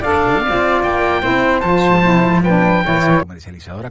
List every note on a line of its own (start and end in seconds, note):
0.00 0.45 D4
0.00 0.42 A4
0.00 1.20 D5
0.00 0.82 F5
0.45 0.83 C4
0.45 1.21 F4
0.82 1.22 A#3
0.82 1.60 G5
1.21 1.62 C4
1.21 1.61 E4
1.21 2.41 C5
1.60 2.82 F3
1.60 2.02 F4
1.60 2.40 A5
2.02 2.42 E4
2.43 2.83 D4
2.43 2.83 B4
2.43 3.23 G5
2.83 3.23 E3
2.83 3.23 E4
2.83 3.23 C#5